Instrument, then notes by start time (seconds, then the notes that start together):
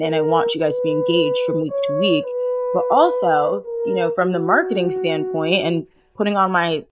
horn
0.00 A#4
0.58 B4
1.68 C#5
2.23 B4
3.64 A#4
4.18 F#4